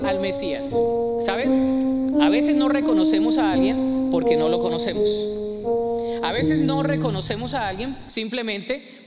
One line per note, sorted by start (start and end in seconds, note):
0.00 0.71 C#4
0.71 1.42 A#3
1.43 2.12 C4
2.12 2.81 D4
2.81 3.51 D#4
3.52 4.22 C4
4.22 4.92 A#3
4.93 5.63 G#3
5.63 6.34 A#3
6.38 7.08 D#3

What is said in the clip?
al Mesías. ¿Sabes? A veces no reconocemos a alguien porque no lo conocemos. A veces no reconocemos a alguien simplemente